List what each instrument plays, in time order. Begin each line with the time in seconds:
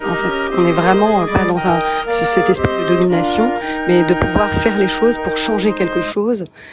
0.00 bassoon D#4, clarinet G4, oboe A#4, flute D#5
0.25 bassoon C#4
0.50 bassoon C4, oboe C5
0.80 bassoon A#3
1.01 bassoon G#3, clarinet G#4
1.26 bassoon G3, oboe D5
1.53 bassoon D#3, clarinet A#4, oboe D#5, flute G5
2.05 bassoon A#3, oboe D5, flute F5
2.31 clarinet G#4
2.54 bassoon C4, clarinet G4, oboe C5, flute D#5
3.08 bassoon D4, clarinet F4, oboe A#4, flute F5
3.60 bassoon D#4, clarinet D#4, flute G5
5.12 bassoon D#3
5.63 bassoon G#3, oboe C5, flute D#5